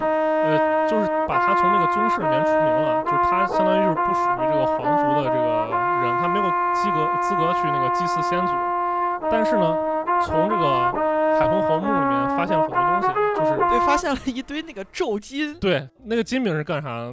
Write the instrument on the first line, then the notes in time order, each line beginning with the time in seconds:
trombone
0.00 D#4
1.32 F4
2.21 D#4
3.05 F4
3.52 D#4
3.96 F4
4.37 D#4
4.82 D4
5.24 D#4
5.71 F4
9.21 D#4
10.06 F4
10.28 D#4
10.49 F4
10.95 D#4
11.82 C#4
12.47 D#4
12.74 F4
13.02 F#4
13.14 G#4
13.36 D#4
13.59 F4